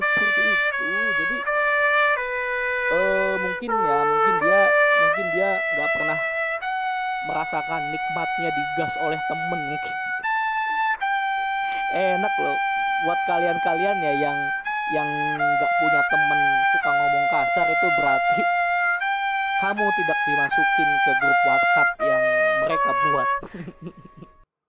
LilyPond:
\new Staff \with { instrumentName = "trumpet" } { \time 4/4 \tempo 4 = 82 d''4 cis''4 d''4 b'4~ | b'4 a'4 d''4 e''4~ | e''4 fis''2.~ | fis''2 a''4 g''4~ |
g''1 | gis''4 f''4 g''4 f''4~ | f''2 g''4 gis''4 | g''4 f''4 dis''4 cis''4 | }